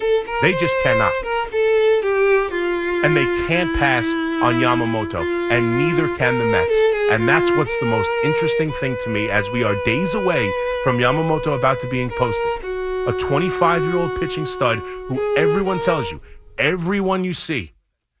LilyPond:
\new Staff \with { instrumentName = "violin" } { \time 4/4 \tempo 4 = 119 a'8 ais'8 c''4. ais'8 a'4 | g'4 f'2 e'4~ | e'2~ e'16 f'4.~ f'16~ | f'16 ais'4 a'8 gis'8 f'4 ais'8.~ |
ais'4~ ais'16 b'2~ b'8.~ | b'1 | ais'4 fis'2.~ | fis'2 gis'4 ais'4 | }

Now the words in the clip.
They just cannot. And they can't pass on Yamamoto, and neither can the Mets. And that's what's the most interesting thing to me as we are days away from Yamamoto about to being posted. A 25 year old pitching stud who everyone tells you, everyone you see,